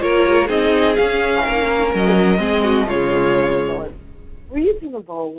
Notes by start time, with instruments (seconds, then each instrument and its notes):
0.00 cello A#3, viola F4, violin A#4 C#5
0.47 cello C4, viola D#4, violin G#4 D#5
0.96 viola C#4, cello C#4, violin F5
1.44 cello A#3, violin A#4
1.94 cello F#3, violin D#5
2.37 cello G#3, viola C4, violin G#4
2.63 violin F#4
2.87 cello C#3, viola G#3, violin F4 C#5